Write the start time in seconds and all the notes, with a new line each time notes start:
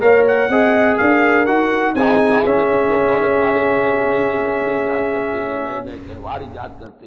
0.00 A#3 A#4 C#5 F5
0.27 F#5
0.49 C4 G#4 D#5
0.97 D4 A#4 F5
1.46 D#4 F#4 F#5
1.94 C4 D#4 G#4 G#5
2.45 C#4 E5